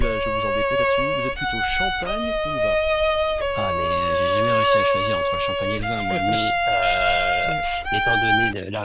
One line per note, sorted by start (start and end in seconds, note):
0.01 1.36 C#5
1.36 2.04 F#5
2.05 3.41 D#5
3.41 5.79 C#5
5.82 7.84 F5
7.84 8.52 G5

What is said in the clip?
va, je vais vous embêter là-dessus. Vous êtes plutôt champagne ou vin Ah, mais j'ai jamais réussi à choisir entre le champagne et le vin, moi. mais euh, étant donné la